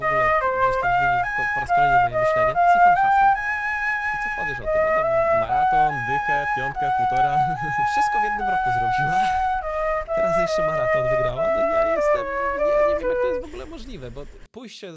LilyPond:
\new Staff \with { instrumentName = "flute" } { \time 4/4 \tempo 4 = 143 dis''4 c''4 f''4 gis''4 | f''4 dis''4 f''4 g''4 | gis''2. dis''4 | e''4 fis''4 gis''2 |
fis''2 gis''2 | fis''2. dis''4 | e''4 dis''2 e''4~ | e''8 d''8 cis''4 d''4 b'4 | }